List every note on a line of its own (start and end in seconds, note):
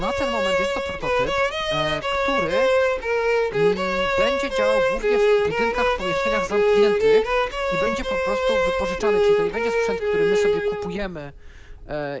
0.00 1.00 C#5
1.01 1.26 B4
1.26 1.50 C#5
1.50 2.00 D#5
2.01 2.48 C#5
2.48 2.98 C5
3.01 3.51 A#4
3.52 3.76 G#4
3.76 4.49 C#5
4.49 4.99 C5
5.02 5.50 G#4
5.50 5.73 A#4
5.73 5.98 B4
5.99 6.49 C#5
6.50 7.00 G#4
7.00 7.24 A4
7.24 7.49 B4
7.51 8.01 C#5
8.03 9.00 C5
9.00 9.50 G#4
9.53 9.99 A#4
9.99 10.99 G#4